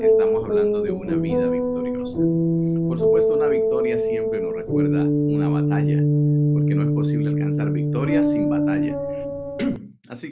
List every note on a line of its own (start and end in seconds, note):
0.00 0.43 A3
0.48 0.85 G#3
0.85 1.06 F#3
1.08 1.29 E3
1.29 2.13 B3
2.14 2.98 E3
2.98 4.67 A3
4.69 8.05 D3
8.05 8.87 D4
8.87 9.72 C#4